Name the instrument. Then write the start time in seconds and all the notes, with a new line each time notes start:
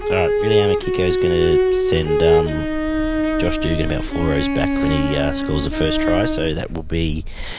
viola
0.00 G#4
0.82 F#4
2.05 G#4
2.45 D#4
4.09 C#4
5.71 D#4